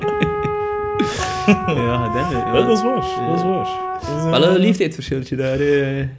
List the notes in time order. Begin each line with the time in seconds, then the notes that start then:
0.00 G#4
1.17 F#4
1.76 F4
2.33 F#4
4.02 E4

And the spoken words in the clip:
ja, demme. ja, dat is waar. Dat is Ja. waar. Dat is, eh, Wel een daar.